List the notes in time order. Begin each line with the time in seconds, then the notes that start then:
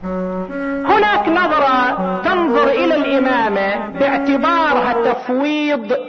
0.02 F#3
0.47 C#4
0.99 G#3
1.46 C#3
1.96 F#3
2.22 G#3
2.46 A#3
2.74 C4
2.95 C#4
3.42 G#3
3.93 C#4
4.67 B3
4.92 A#3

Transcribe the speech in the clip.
هناك نظرة تنظر إلى الامامة باعتبارها تفويض